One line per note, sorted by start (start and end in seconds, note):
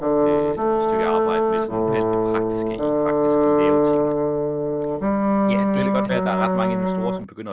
0.00 0.56 D3
0.56 1.67 A3
1.67 2.77 A2
2.77 4.99 D3
5.00 6.08 G3
6.08 7.19 F#3